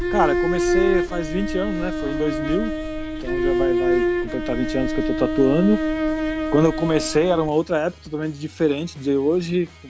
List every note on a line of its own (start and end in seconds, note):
0.00 1.07 F4
1.09 3.23 D#4
3.25 4.27 F4
4.27 7.48 D#4